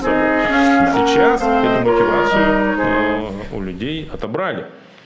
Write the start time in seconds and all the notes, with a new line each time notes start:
0.00 C4 D#4 G#4
0.06 D#5
0.46 C#4 F5
0.91 A#3 A#4 F#5
1.39 A3 C4 C5 F5
1.62 D#5
1.83 A#3 F4 A#4 C#5
2.09 G#3
2.28 G3 D#4 D#5
2.66 C#5
2.75 G#3 G#4 C5